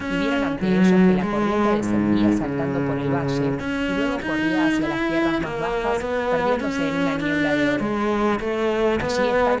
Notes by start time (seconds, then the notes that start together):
0.00 C#4
0.60 F#3
1.22 G#3
1.80 G#2
2.41 C#3
3.59 C#4
4.22 D#4
4.82 E4
5.43 A#3
6.00 B3
6.60 C#4
7.20 D4
7.79 G#3
8.39 A3
9.00 B3